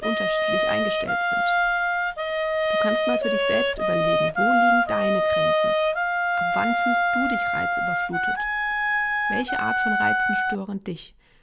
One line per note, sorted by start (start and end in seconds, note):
0.01 1.06 D#5
1.06 2.14 F5
2.15 3.21 D#5
3.21 3.75 C#5
3.77 4.31 D#5
4.34 4.86 F5
4.86 5.94 D#5
5.94 8.10 F5
8.11 8.36 F#5
8.36 9.44 G#5
9.47 10.55 F#5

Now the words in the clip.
unterschiedlich eingestellt sind. Du kannst mal für dich selbst überlegen, wo liegen deine Grenzen? Ab wann fühlst du dich reizüberflutet? Welche Art von Reizen stören dich?